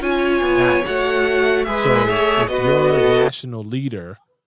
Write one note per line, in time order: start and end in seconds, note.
0.00 0.41 C#4
0.00 0.83 F4
0.00 1.65 C#5
0.00 0.84 G#5
0.41 0.82 B3
0.85 1.67 A3
0.85 1.66 F#4
0.85 1.64 F#5
1.64 2.08 G#3
1.64 2.48 G#4
1.64 2.08 B4
1.64 2.46 E5
2.08 2.47 A3
2.08 2.49 C#5
2.47 3.28 B3
2.47 3.28 F#4
2.47 2.91 B4
2.47 3.28 D#5
2.91 3.28 A4